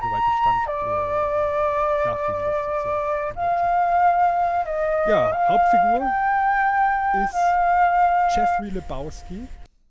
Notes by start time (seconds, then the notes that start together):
0.00 A#5
0.66 D5
3.35 F5
4.65 D#5
5.32 F5
5.99 G5
7.31 F5